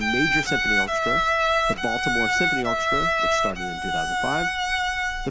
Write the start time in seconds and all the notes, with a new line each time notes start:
0.00 G5
0.46 F#5
0.87 E5
1.77 F#5
2.64 E5
3.55 F#5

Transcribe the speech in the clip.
major symphony orchestra, the Baltimore Symphony Orchestra, which started in 2005. The